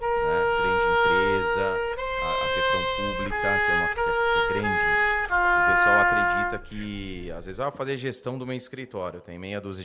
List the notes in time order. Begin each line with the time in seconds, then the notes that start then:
0.00 A#4
1.97 C5
3.30 G#4
3.96 A#4
4.62 G#4
5.29 F4